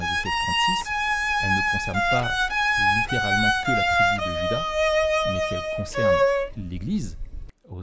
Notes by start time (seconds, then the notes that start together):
0.00 G#5
0.25 A#5
0.85 G#5
1.93 F5
2.22 F#5
2.50 G#5
3.08 F#5
3.64 F5
4.18 D#5
5.93 C#5